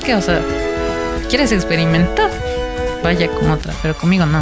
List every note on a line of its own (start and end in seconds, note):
0.00 0.60 C#4
0.00 2.40 E4
0.00 1.22 G#4
0.00 1.21 E5
0.60 1.20 B3
1.21 2.41 A3
1.21 2.39 C#5
1.21 3.61 F#5
2.39 3.61 B3
2.39 3.62 D#4
2.39 2.99 B4
3.00 3.60 A4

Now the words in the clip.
qué? O sea, ¿quieres experimentar? Vaya con otra, pero conmigo no.